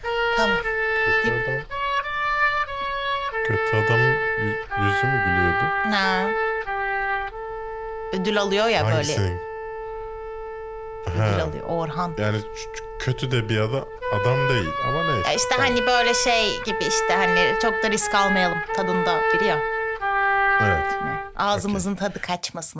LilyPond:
\new Staff \with { instrumentName = "oboe" } { \time 4/4 \tempo 4 = 90 ais'4 a'4. cis''8 d''4 | cis''4 a'2 g'4~ | g'4 a'4 g'4 a'4~ | a'1~ |
a'1~ | a'4 b'4 cis''4 b'4~ | b'4 a'2 gis'4 | a'2 g'2 | }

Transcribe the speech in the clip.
Tamam. Kötü Deyip- adam. Kötü adam yü- yüzü mü gülüyordu? Ha. Ödül alıyor ya böyle. Hangisinin? Ödül Ha. alıyor. Orhan. Yani kötü de bir adam, adam değil ama neyse. Ya işte Tamam. hani böyle şey gibi işte hani çok da risk almayalım tadında biri ya. Evet. Ağzımızın tadı kaçmasın